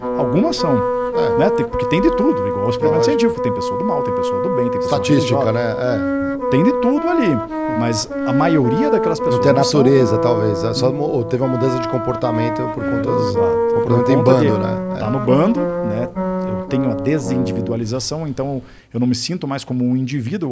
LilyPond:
\new Staff \with { instrumentName = "bassoon" } { \time 4/4 \tempo 4 = 108 b,4 b4 ais4 b4~ | b4 ais4 b2~ | b2~ b8 cis'4 b8~ | b8 e'4 dis'4 cis'4 a8~ |
a8 b4 e2~ e8~ | e8 e'4. dis'4 cis'8 b8 | ais4 b4 fis4 gis8 fis8 | f4 fis4 cis4 fis,4 | }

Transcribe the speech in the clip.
Algumas são. É. Né? Tem, porque tem de tudo, igual o experimento Lógico. científico. Tem pessoa do mal, tem pessoa do bem, tem pessoa Estatística, religiosa. né? É. Tem de tudo ali. Mas a maioria daquelas pessoas. Não tem a natureza, são... talvez. É só hum. teve uma mudança de comportamento por conta Exato. do comportamento em bando, né? Está é. no bando, né? Eu tenho a desindividualização, então eu não me sinto mais como um indivíduo.